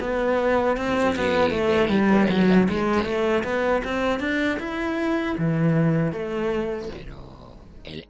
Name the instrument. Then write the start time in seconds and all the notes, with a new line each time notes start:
cello
0.00 B3
0.77 C4
1.15 B3
1.50 A3
1.89 G3
2.29 F#3
2.69 G#3
3.05 A3
3.43 B3
3.84 C4
4.20 D4
4.59 E4
5.37 E3
6.12 A3